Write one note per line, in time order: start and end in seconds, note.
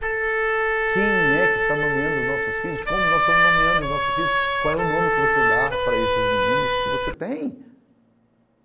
0.01 2.86 A4
2.86 3.81 D5
3.81 4.76 C#5
4.77 5.70 A4
5.70 7.13 B4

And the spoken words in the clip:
Quem é que está nomeando os nossos filhos? Como nós estamos nomeando os nossos filhos? Qual é o nome que você dá para esses meninos que você tem?